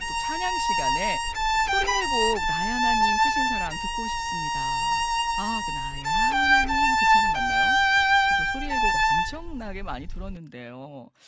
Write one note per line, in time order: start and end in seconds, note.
0.00 1.33 A#5
1.34 1.67 A5
1.67 1.84 G5
1.87 2.01 B5
2.01 2.34 A#5
2.35 3.69 A5
3.70 6.04 A#5
6.04 6.32 A5
6.32 6.65 G5
6.68 7.34 A5
7.34 8.67 G5
8.69 9.36 A5